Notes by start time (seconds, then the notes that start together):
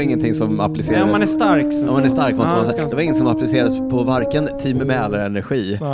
0.00 D#3
0.86 D#4
1.41 D4
1.95 C4
2.50 A#3
3.06 D#4
3.59 C4
4.17 C#4
4.74 C#3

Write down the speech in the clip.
ingenting som Ja, applicerades... om man är stark. Så Om man är stark måste Ja, man ska säga. Det var inget som applicerades på varken Team Mälarenergi